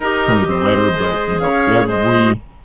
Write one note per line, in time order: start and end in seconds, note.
0.00 0.46 D#4
0.00 0.93 G4
0.00 0.47 A#4
0.00 1.39 D#5
0.47 0.92 C4
0.47 1.42 C5
0.92 1.39 G#3
0.92 2.22 G#4
1.39 1.87 C#4
1.39 1.88 C#5
1.39 1.86 F5
1.87 2.34 G#3
1.87 2.34 C5
1.87 2.34 D#5
2.22 2.34 F#4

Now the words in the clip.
sooner than later. But you know, every